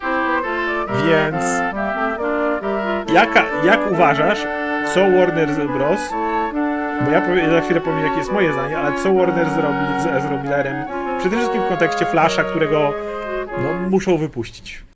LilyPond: <<
  \new Staff \with { instrumentName = "flute" } { \time 4/4 \tempo 4 = 138 c''4. d''8 e''4 f''4 | e''4 d''4 e''4 cis''4 | d''4 e''4 fis''2~ | fis''4 gis''4 a''4 fis''4~ |
fis''2 a''4 gis''4~ | gis''4 fis''2. | f''8 fis''8 gis''4 fis''4 f''4 | dis''2. cis''4 | }
  \new Staff \with { instrumentName = "oboe" } { \time 4/4 g'4 a'4 ais'4 a'4 | g'4 f'4 ais'4 a'4~ | a'8 gis'8 a'2.~ | a'4 b'4 cis''4 a'4~ |
a'2 cis''4 d''4 | cis''4 ais'2. | gis'4 cis''2.~ | cis''2 c''4 gis'4 | }
  \new Staff \with { instrumentName = "clarinet" } { \time 4/4 e'4 f'4 g'4 c'4 | ais8 c'8 d'4 g'8 f'8 e'4 | d'4 cis'4 d'2~ | d'2 e'4 d'4~ |
d'4 fis'2. | f'4 cis'2.~ | cis'8 dis'8 f'4 fis'4 gis'4 | ais'4 gis'4. fis'8 f'4 | }
  \new Staff \with { instrumentName = "bassoon" } { \time 4/4 c'8 b8 a4 g4 f4 | g8 a8 ais4 g4 a4 | b4 a4 d'4 d4 | d'8 cis'8 b4 a4 d'4 |
d4 d'4 cis'4 b4 | cis'4 fis2. | cis4 cis'8 c'8 ais4 gis4 | fis4 gis2 cis4 | }
>>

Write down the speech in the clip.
Więc jaka, jak uważasz, co Warner Bros bo ja powiem, za chwilę powiem, jakie jest moje zdanie, ale co Warner zrobi z Ezra Millerem? Przede wszystkim w kontekście Flasha, którego no, muszą wypuścić.